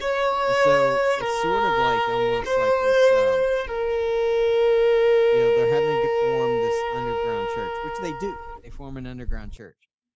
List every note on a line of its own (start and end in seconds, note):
0.00 1.20 C#5
1.20 2.43 A#4
2.45 3.67 C5
3.67 8.56 A#4